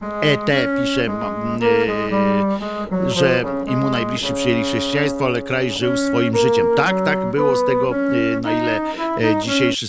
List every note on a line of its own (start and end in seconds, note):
0.01 0.51 G#3
0.51 1.04 C#4
1.06 1.59 G#3
1.60 1.86 A#3
1.87 2.10 G#3
2.10 2.59 G3
2.59 2.86 G#3
2.90 3.14 F#3
3.14 3.40 F3
3.42 3.66 C#3
3.66 4.18 G#3
4.21 5.79 C#3
5.80 6.32 C#4
6.32 6.84 A#3
6.85 7.35 F#3
7.35 7.87 B3
7.88 8.41 C#4
8.44 8.96 D#4
8.97 9.21 E4
9.21 9.45 D#4
9.45 9.72 C#4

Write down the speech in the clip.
ET pisze, ma- y, że i mu najbliżsi przyjęli chrześcijaństwo, ale kraj żył swoim życiem. Tak, tak było z tego, y, na ile e, dzisiejszy